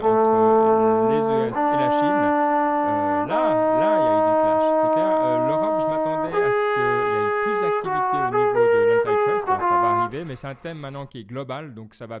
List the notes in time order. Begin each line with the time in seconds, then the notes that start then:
0.00 A3
1.54 D4
3.28 D#4
6.33 G#4
7.84 F#4
8.32 G#4
8.54 A#4
9.05 G#4
9.46 F#4
9.59 F4